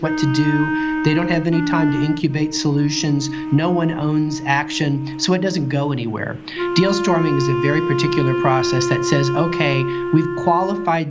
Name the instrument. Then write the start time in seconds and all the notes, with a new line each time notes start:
clarinet
0.00 D#4
1.48 D4
2.21 D#4
6.56 F4